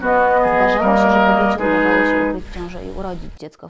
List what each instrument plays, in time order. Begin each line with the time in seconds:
0.00 clarinet B3, bassoon B3, oboe F#4, flute D#5
0.42 oboe G#4
0.80 bassoon G3, clarinet A#3, oboe A#4
1.56 bassoon G#3, clarinet D#4, oboe G#4, flute B4